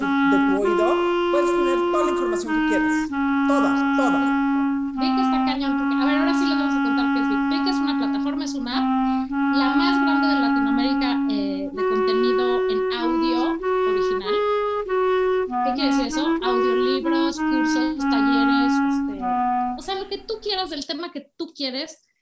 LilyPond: \new Staff \with { instrumentName = "clarinet" } { \time 4/4 \tempo 4 = 97 cis'4 f'2. | dis'4 cis'2. | c'4 cis'2.~ | cis'2 c'4 cis'4~ |
cis'2. fis'4~ | fis'4 e'4 fis'4 gis'4 | fis'4 b8 cis'8 dis'16 e'16 fis'4 e'8 | dis'4 cis'2 b4 | }